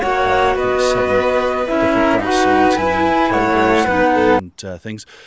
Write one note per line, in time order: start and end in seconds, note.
0.00 0.56 A#3
0.00 1.66 F#4
0.00 0.55 C#5
0.00 0.56 F#5
0.55 1.66 B3
0.55 1.93 B4
0.55 1.67 D#5
1.67 2.19 C#4
1.67 2.22 E4
1.67 2.22 E5
1.93 2.20 A#4
2.19 2.75 D#4
2.19 2.76 F#4
2.19 3.31 B4
2.19 2.76 F#5
2.76 3.86 E4
2.76 3.30 E4
2.76 3.31 G#5
3.30 3.85 A3
3.30 3.84 C#5
3.30 4.39 F#5
3.84 4.39 B3
3.84 4.39 D#4
3.84 4.11 B4
4.14 4.39 A4